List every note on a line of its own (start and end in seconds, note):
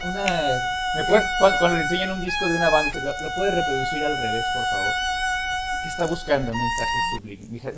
0.00 2.27 F#5
2.27 2.92 G#5
2.93 6.52 F#5
6.52 7.17 A#5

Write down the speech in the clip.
una, ¿me puede- cuando, cuando le enseñan un disco de una banda, dice, ¿lo, lo puede reproducir al revés, por favor? ¿Qué está buscando? Mensajes subliminales,